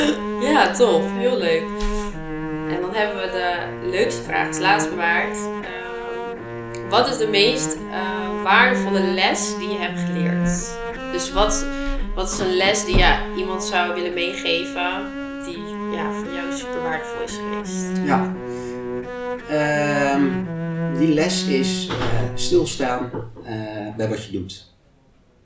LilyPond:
\new Staff \with { instrumentName = "cello" } { \time 4/4 \tempo 4 = 85 gis4 g4 gis4 dis4 | ais4 ais,4 dis4 gis4 | ais4 ais,4 dis4 gis4 | g4 gis4 f4 ais8 c'8 |
cis'4 gis2. | cis'2 gis4 cis'8 b8 | ais8 gis8 fis4 b,4 b8 ais8 | gis8 fis8 e4 fis4 b,4 | }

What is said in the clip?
ja, top. Heel leuk. En dan hebben we de leukste vraag als laatst bewaard. Um, wat is de meest uh, waardevolle les die je hebt geleerd? Dus wat, wat is een les die ja, iemand zou willen meegeven die ja, voor jou super waardevol is geweest? Ja. Um, die les is uh, stilstaan uh, bij wat je doet.